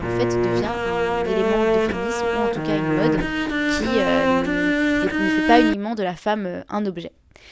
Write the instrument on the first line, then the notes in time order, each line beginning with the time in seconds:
cello
0.01 A#2
0.64 A#3
1.25 A3
1.91 A#3
2.55 D#3
3.21 D#4
3.50 D4
3.85 C4
4.45 D4
5.10 D#4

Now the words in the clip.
en fait devient un élément de féminisme, ou en tout cas une mode qui euh, ne ne, fait pas uniquement de la femme euh, un objet.